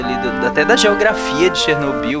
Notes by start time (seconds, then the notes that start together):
0.00 G3 A#3 D4 G4
0.23 C4 A4
0.53 D4 G4 A#4
1.05 A3 C4 F4 C5
1.55 A#3 D5
1.85 A3 D4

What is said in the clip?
ali, do- até da geografia de Chernobyl.